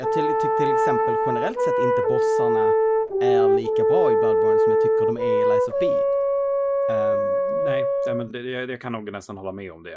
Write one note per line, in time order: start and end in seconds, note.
0.02 1.55 A4
1.55 2.04 B4
2.04 3.07 A4
3.10 3.62 G4
3.63 5.17 A4
5.17 5.69 B4
5.69 8.28 C#5